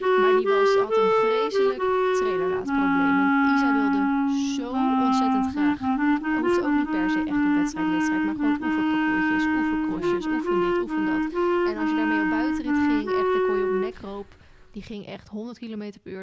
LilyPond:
\new Staff \with { instrumentName = "clarinet" } { \time 4/4 \tempo 4 = 138 fis'4 g'4 a'4. g'8 | fis'2 cis'2~ | cis'2~ cis'8. c'4~ c'16~ | c'8. d'8 c'8 d'8 dis'8 f'8 d'8 dis'16~ |
dis'8. d'4 dis'4. d'8 dis'16~ | dis'2. f'8 dis'8 | f'4 dis'4 f'4 dis'4~ | dis'4 d'4 fis'2 | }